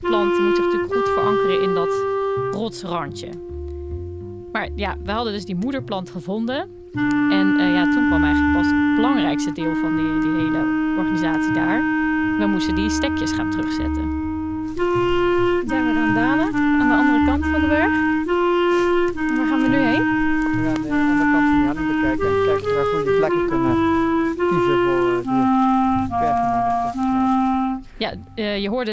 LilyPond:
\new Staff \with { instrumentName = "clarinet" } { \time 4/4 \tempo 4 = 69 f'4 g'2 f'4~ | f'1 | d'2. dis'4~ | dis'1~ |
dis'4 f'4 dis'4 d'4 | dis'4 f'4 dis'2 | d'4 dis'8 g'8 gis'8 g'16 f'16 e'4 | f'4 c'4 ais4 c'4 | }